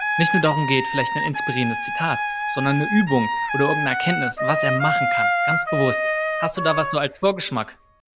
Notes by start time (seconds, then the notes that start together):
0.00 G#5
0.44 A#5
1.33 G#5
3.07 A#5
3.48 G#5
3.88 F#5
4.37 D#5
4.79 F5
5.66 D#5
6.55 C#5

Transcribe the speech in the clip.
nicht nur darum geht, vielleicht ein inspirierendes Zitat, sondern eine Übung oder irgendeine Erkenntnis, was er machen kann, ganz bewusst. Hast du da was so als Vorgeschmack?